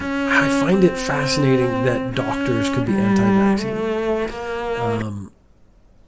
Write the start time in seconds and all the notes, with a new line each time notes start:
0.00 C#4
0.70 C4
2.14 C#4
2.87 G3
3.57 A3
4.29 A#3